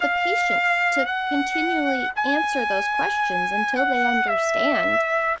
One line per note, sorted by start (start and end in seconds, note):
0.00 1.05 F5
1.05 2.12 F#5
2.15 3.76 G#5
3.76 4.28 F#5
4.28 5.35 E5